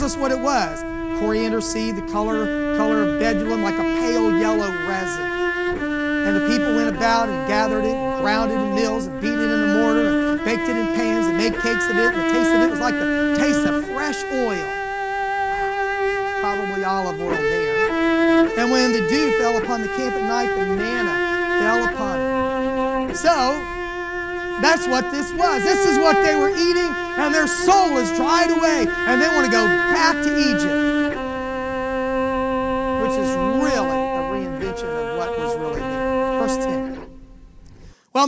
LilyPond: \new Staff \with { instrumentName = "cello" } { \time 4/4 \tempo 4 = 52 e'2 d'4 e'4 | f'4 d'4 c'2 | d'4 e'4 f'8 e'8 d'4 | g'2. a'8 e'8 |
a'4 g'4 f'4 c'4 | f'2 g'4 f'4 | e'4 f'4 d'4 c'4~ | c'2 ais4 c'4 | }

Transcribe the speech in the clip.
us what it was coriander seed, the color, color of bdellium, like a pale yellow resin. And the people went about and gathered it and ground it in mills and beat it in a mortar and baked it in pans and made cakes of it. And the taste of it was like the taste of fresh oil. Wow. Probably olive oil there. And when the dew fell upon the camp at night, the manna fell upon it. So, that's what this was. This is what they were eating, and their soul is dried away, and they want to go back to Egypt which is really a reinvention of what was really there. Verse 10. Well,